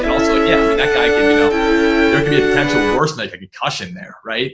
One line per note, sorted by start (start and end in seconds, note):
0.00 0.78 C#4
0.00 0.74 E4
0.00 2.61 A4
0.00 0.77 E5
0.77 1.51 D4
0.77 1.50 F#5
1.50 2.23 C#4
1.50 2.25 E4
1.50 2.24 G5
2.23 2.97 D4
2.23 2.63 F#4
2.23 2.99 F#5
2.61 2.99 G#4
2.61 2.98 B4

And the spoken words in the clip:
And also, like, yeah, I mean, that guy could, you know, there could be a potential worse than like a concussion there, right?